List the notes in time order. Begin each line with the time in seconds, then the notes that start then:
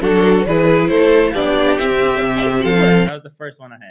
0.00 F#3 D4 F#4 A4
0.46 E3 E4 G#4 B4
0.88 A3 A4 C5
1.33 B3 D4 G4 D5
1.77 C4 E5
2.21 C3
2.63 F3 A4 F5